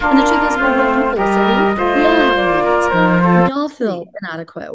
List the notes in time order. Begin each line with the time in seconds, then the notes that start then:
0.00 A#3 D4 F4 A#4
0.56 A3 C4 C5
1.15 G3 G4 A#4 D#5
1.74 A3 F4 C5
2.33 A#3 D5
2.64 A#4
2.89 F3 D#4 C5
3.21 F4 A4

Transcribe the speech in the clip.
And the truth is, we're real people, so we we all have moments. We all feel inadequate.